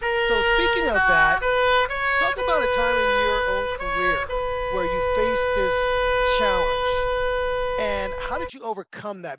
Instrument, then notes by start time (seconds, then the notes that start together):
oboe
0.01 A#4
0.93 F#4
1.41 B4
1.88 C#5
2.37 B4
3.79 C#5
4.28 B4